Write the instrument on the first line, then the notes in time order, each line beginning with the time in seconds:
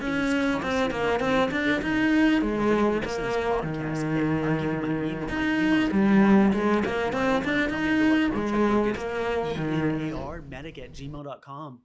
cello
0.00 C#4
0.62 C4
0.90 A#3
1.19 C4
1.51 D4
1.82 D#4
2.41 G#3
3.05 A#3
3.63 D#3
5.28 D#4
5.91 G3
6.53 G#3
6.85 A#3
7.12 C4
7.44 D4
7.69 D#4
8.34 G#3
8.96 A#3
9.55 D#3